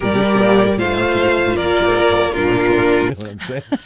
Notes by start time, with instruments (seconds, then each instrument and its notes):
0.00 cello G3, viola G4, violin A#4 D5
0.77 cello A3, viola F4, violin C5 F5
1.56 cello A#3, violin A#4 D5
2.32 cello A#2, viola D4, violin F4 A#4